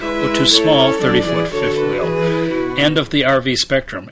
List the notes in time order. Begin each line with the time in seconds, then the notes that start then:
0.00 G#3 E4 B4 E5
0.49 A3 A4 C#5
0.76 C#4
0.99 F#3 D4 D5
1.23 E3 E4 G#4
1.49 D3 F#4 A4 C#5
1.74 B4
1.98 E3 G#4
2.26 E4
2.49 B2 F#4
2.75 D#4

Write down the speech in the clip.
or too small 30 foot fifth wheel end of the RV spectrum.